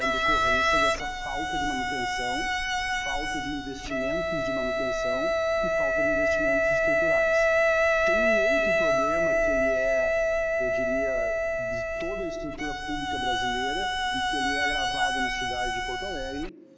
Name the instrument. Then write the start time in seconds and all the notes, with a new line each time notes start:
violin
0.00 E5
0.99 F#5
3.89 E5
12.58 F#5